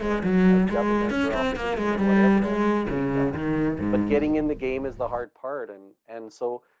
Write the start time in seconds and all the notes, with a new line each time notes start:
0.00 G#3
0.23 F#3
0.69 G#3
1.10 C#4
1.34 C4
1.55 A#3
1.77 G#3
1.98 G3
2.42 G#3
2.89 C#3
3.34 D#3
3.79 G#2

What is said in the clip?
uh, as government or opposition or whatever. I, I, believe that, but getting in the game is the hard part, and and so.